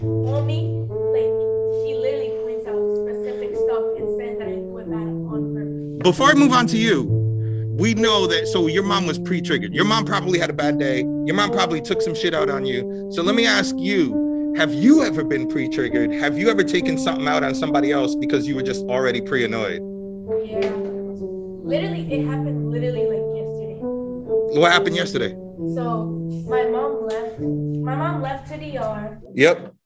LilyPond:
\new Staff \with { instrumentName = "tuba" } { \time 4/4 \tempo 4 = 68 a,4 a2 gis4 | a8 gis8 fis8 e8 d4 e4 | a,4 a4 f4 d4 | d'4 ais8 a8 g4 c'4 |
d'4 dis'4 d'4 c'4 | d'4 g2 a16 g8. | fis8 e8 d4 a4 b8 a8 | g8 fis8 e4 a4 d4 | }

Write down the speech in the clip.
on me, like she literally points out specific stuff and says that I do it bad on purpose. Before I move on to you, we know that so your mom was pre-triggered. Your mom probably had a bad day. Your mom probably took some shit out on you. So let me ask you, have you ever been pre-triggered? Have you ever taken something out on somebody else because you were just already pre-annoyed? Yeah. Literally, it happened literally like yesterday. What happened yesterday? So my mom left. My mom left to the yard, Yep.